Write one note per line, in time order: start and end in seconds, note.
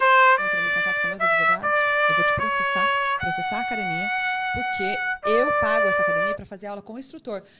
0.00 0.37 C5
0.37 1.17 D5
1.19 1.59 E5
1.62 2.39 D5
2.39 3.19 C#5
3.19 5.19 F#5
5.22 6.38 D5